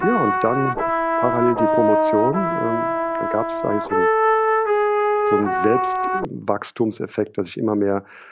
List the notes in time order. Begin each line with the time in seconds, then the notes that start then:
0.00 F#4
0.79 E4
1.56 D#4
2.33 E4
3.90 A4
4.65 G#4
5.45 F#4